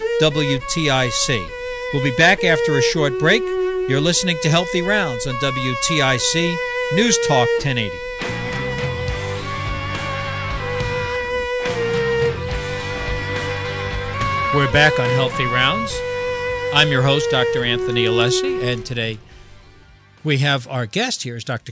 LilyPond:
\new Staff \with { instrumentName = "viola" } { \time 4/4 \tempo 4 = 102 ais'8 b'8 cis''4. b'4. | ais'4 fis'2 b'4~ | b'4 cis''4. b'4. | ais'4 b'2. |
cis''2 b'2 | ais'4 b'2. | cis''4 b'4 cis''4 b'4~ | b'4 ais'4 fis'2 | }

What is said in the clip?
WTIC. We'll be back after a short break. You're listening to Healthy Rounds on WTIC News Talk 1080. We're back on Healthy Rounds. I'm your host, Dr. Anthony Alessi, and today we have our guest here is Dr.